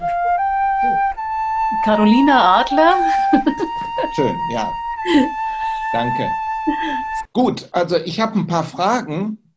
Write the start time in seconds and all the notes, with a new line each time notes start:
0.00 F5
0.37 G5
1.16 A5
1.91 A#5
2.68 G5
3.45 A#5
4.96 A5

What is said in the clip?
Carolina Adler. Schön, ja. Danke. Gut, also ich habe ein paar Fragen